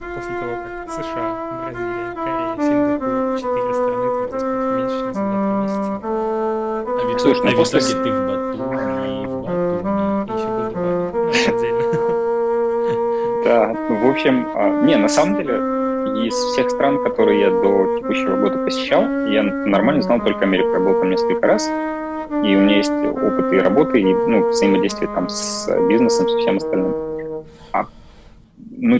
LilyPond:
\new Staff \with { instrumentName = "bassoon" } { \time 4/4 \tempo 4 = 70 f'4 e'4 f'8 e'8 d'8 c'8 | b4 c'4 g4 a4 | b4 c'4 c4 f8 g8 | a8 f8 ais2. |
dis'4 d'4 c'4 b4 | ais4 c'4 cis'4 fis8 gis8 | ais4 dis'4 d'4 c'4 | ais4 gis4 ais4 dis4 | }